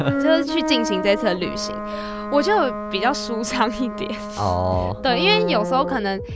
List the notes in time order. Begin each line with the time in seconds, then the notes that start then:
0.00 C#4
0.46 D#4
1.41 G#3
5.06 F3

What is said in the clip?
就是去进行这次的旅行，我就比较舒畅一点。哦，对，因为有时候可能